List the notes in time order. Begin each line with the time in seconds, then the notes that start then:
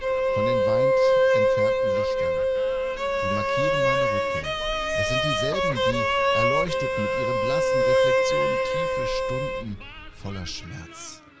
0.00 C5
2.96 C#5
4.43 D#5
5.54 C#5
5.75 C5
5.92 C#5
6.67 C5